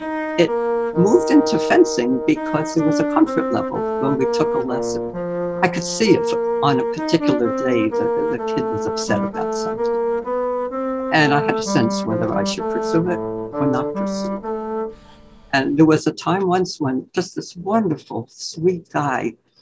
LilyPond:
\new Staff \with { instrumentName = "bassoon" } { \time 4/4 \tempo 4 = 129 dis'4 ais4 dis2~ | dis4 dis'4 d'4 c'4 | a4 ais4 ais,4 f4~ | f4 ais2 dis'8 d'8 |
c'4 ais4 a4. g8 | a4 ais4 b4 c'4 | a4 g4 f8 g8 a4 | a,4 d4 g4 a4 | }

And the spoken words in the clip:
it moved into fencing because there was a comfort level when we took a lesson. I could see if on a particular day the, the kid was upset about something. And I had a sense whether I should pursue it or not pursue it. And there was a time once when just this wonderful, sweet guy